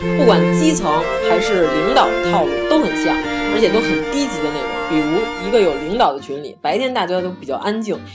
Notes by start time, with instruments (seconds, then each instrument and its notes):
0.00 cello F3, viola F4, violin A4 C5
0.79 cello A#3, violin A#4 D5
1.00 viola G4, violin C5 E5
1.19 cello A3, viola A4, violin F5
1.41 cello A#3, violin D5
1.61 cello C4, viola G4, violin C5 E5
1.81 cello A#3
2.01 cello A3, viola F4, violin F5
2.24 cello F3
2.41 cello A#3, violin A#4 D5
2.62 cello F4
2.79 cello D#4, viola D#4, violin G5
3.22 cello A#3, viola D4, violin F5
3.45 cello G#3
3.61 cello G3, viola D#4, violin G5
3.84 cello D#3
4.01 cello A#3, viola D4, violin F5